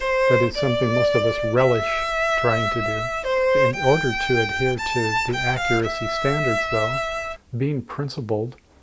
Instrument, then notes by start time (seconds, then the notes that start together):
violin
0.00 C5
0.54 D5
1.57 E5
3.24 C5
3.73 G5
4.78 A5
5.32 G5
5.56 F5
5.82 E5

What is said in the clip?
that is something most of us relish trying to do. In order to adhere to the accuracy standards, though, being principled